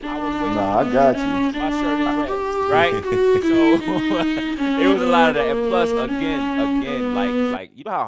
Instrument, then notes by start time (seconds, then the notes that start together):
viola
0.02 D4
0.78 B3
1.14 C#4
1.53 D4
2.27 G4
3.03 F#4
3.42 E4
3.80 D#4
4.57 C#4
4.95 B3
5.34 A#3
6.08 C#4
6.86 B3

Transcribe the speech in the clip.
I was wearing. nah, I got you. My shirt is red, right? So it was a lot of that, and plus, again, again, like like you know how